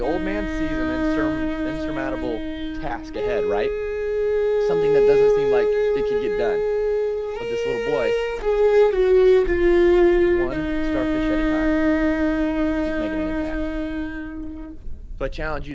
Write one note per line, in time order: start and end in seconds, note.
0.00 3.14 D#4
3.14 7.35 G#4
7.35 8.40 A#4
8.41 8.92 G#4
8.92 9.45 F#4
9.46 10.49 F4
10.49 14.70 D#4